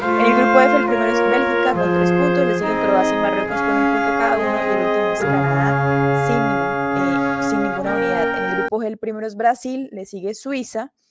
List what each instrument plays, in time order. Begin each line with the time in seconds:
0.00 double bass A3, saxophone F4, trumpet C5, clarinet F5
0.87 double bass A#3, trumpet A#4, clarinet C#5
1.74 double bass F3, trumpet G#4, clarinet C5
2.58 double bass C4, saxophone D#4, clarinet D#5
3.47 saxophone C#4, double bass C#4, clarinet F5
4.34 double bass G#3, saxophone C4, clarinet D#5
5.20 double bass C#3, saxophone C#4, clarinet F5
6.97 double bass C#4
7.84 double bass A#3, trumpet A#4, clarinet G5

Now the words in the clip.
En el grupo F, el primero es Bélgica con tres puntos, le siguen Croacia y Marruecos con un punto cada uno, y el último es Canadá sin, ningún, eh, sin ninguna unidad. En el grupo G, el primero es Brasil, le sigue Suiza,